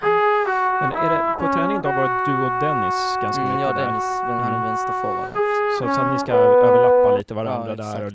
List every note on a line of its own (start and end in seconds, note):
0.02 0.46 G#4
0.46 0.92 F#4
0.94 1.38 E4
1.38 1.84 C#4
1.84 5.32 F#4
5.34 5.81 G#4
5.81 6.28 C#4
6.30 7.20 B3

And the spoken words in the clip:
Men är det, på träningen idag var det du och Dennis ganska Mm, mycket ja, där? Dennis, vän- han är Mm. vänsterforward. ja. Så, så att ni ska överlappa lite varandra Ja, där och exakt.